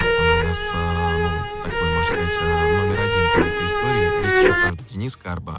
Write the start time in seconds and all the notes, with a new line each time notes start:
0.00 A#4
0.42 G#4
1.70 A#4
2.14 G#4
2.94 A#4
3.41 G#4
4.23 F#4
4.49 F4